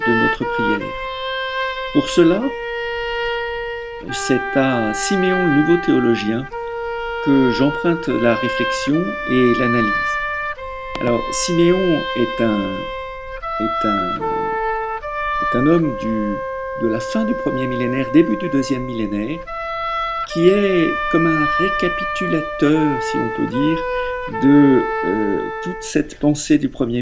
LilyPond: \new Staff \with { instrumentName = "oboe" } { \time 4/4 \tempo 4 = 74 a'8 ais'8 c''2 ais'4~ | ais'4 g'2. | ais'2 c''4 d''4~ | d''4 c''2.~ |
c''8 e''4 a'4 d''4 c''8~ | c''1 | e''4 d''2. | a'4 b'4 a'2 | }